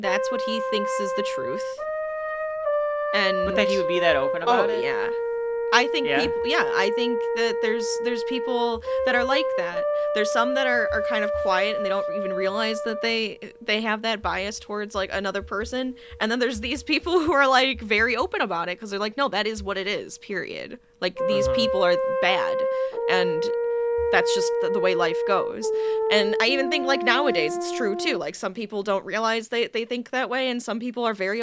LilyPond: \new Staff \with { instrumentName = "horn" } { \time 4/4 \tempo 4 = 68 c''2 dis''4 d''4 | c''4 ais'2.~ | ais'2 c''4 d''4~ | d''2. ais'4~ |
ais'1~ | ais'1 | c''2 ais'2~ | ais'4 a'4 f'2 | }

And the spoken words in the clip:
That's what he thinks is the truth. And but that he would be that open about oh it. yeah, I think Yeah? people. Yeah, I think that there's there's people that are like that. There's some that are, are kind of quiet and they don't even realize that they they have that bias towards like another person. And then there's these people who are like very open about it because they're like, no, that is what it is. Period. Like these mm-hmm. people are bad, and that's just the, the way life goes. And I even think like nowadays it's true too. Like some people don't realize they they think that way, and some people are very